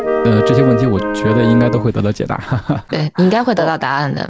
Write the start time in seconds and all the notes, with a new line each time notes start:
0.00 D#3 A#3 G4 D#5
0.94 G#3 D#4 C5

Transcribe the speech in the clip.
呃，这些问题我觉得应该都会得到解答。对，应该会得到答案的。